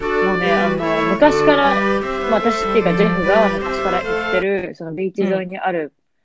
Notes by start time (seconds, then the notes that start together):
0.00 D4 F#4 A4 D5
0.40 G3 G4 B4
0.60 F#4
0.77 A3 E4 C#5 E5
1.18 D3 F#4 A4 D5
1.61 G3 G4 B4
2.01 C4 C5 E5
2.21 B3
2.39 A3 A4
2.64 G3
2.81 F3 D5
3.22 G3 G4 B4
3.61 C4 C5 E5
3.82 B3
4.02 A3 A4 F5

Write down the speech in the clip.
もうね、あの、昔から、まあ、私っていうか、ジェフが昔から行ってる、そのビーチ沿いにある